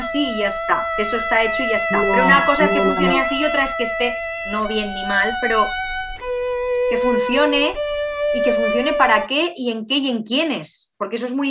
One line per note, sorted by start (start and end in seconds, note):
0.00 4.62 E5
4.64 6.18 F#5
6.20 7.74 B4
7.74 9.27 D5